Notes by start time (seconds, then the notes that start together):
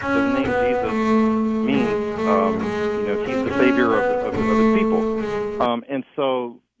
0.01 C#4
0.46 B3
0.87 A3
1.75 G#3
2.17 A3
2.61 G#3
3.26 C4
3.49 C#4
3.90 B3
4.35 A3
5.21 G#3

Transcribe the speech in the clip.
The name Jesus means, um, you know, he's the savior of of, of his people, um, and so